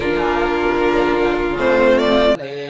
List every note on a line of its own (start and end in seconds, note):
0.00 1.55 A#3
0.00 1.57 D4
0.00 2.35 F4
0.00 1.57 A#4
1.57 2.35 A3
1.57 2.35 C4
1.57 1.98 C5
1.98 2.35 D5